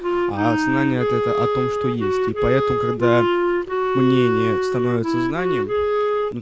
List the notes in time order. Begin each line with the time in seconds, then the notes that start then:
0.00 F4
0.32 D#4
0.96 G#4
1.97 F#4
2.32 G#4
2.98 F4
3.66 F#4
5.00 E4
5.34 F#4
5.65 G#4